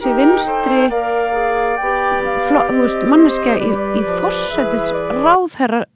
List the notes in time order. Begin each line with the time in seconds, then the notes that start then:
0.00 D#4 G4 A#4 G5
0.44 A4 C5
0.89 A#3 A#4 D5 F5
1.32 G#4
1.76 B3 G4 G5
2.24 F5
2.70 C4 D#5
3.15 C5
3.58 G3 B4 D5
4.04 F3
4.49 E3 G#4 E5
4.93 D5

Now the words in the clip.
sé vinstri veist, manneskja í, í fórsætis ráðherra